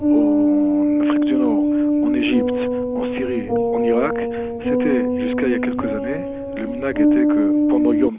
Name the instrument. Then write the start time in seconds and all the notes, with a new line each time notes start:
tuba
0.00 D4
2.32 B3
3.48 A#3
4.63 B3
5.78 C#4
6.95 D4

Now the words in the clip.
en Afrique du Nord, en Égypte, en Syrie, en Irak, c'était jusqu'à il y a quelques années, le minag était que pendant Yom